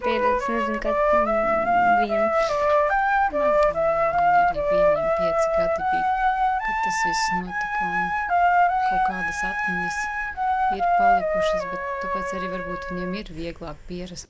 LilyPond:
\new Staff \with { instrumentName = "flute" } { \time 4/4 \tempo 4 = 145 b'4 cis''4 d''4 e''4 | f''4 e''4 d''4 g''4 | d''4 e''4 f''4 d''4 | e''2 fis''2 |
a''2 gis''2 | f''4 fis''4 gis''2~ | gis''4 fis''4 f''4 dis''4 | cis''1 | }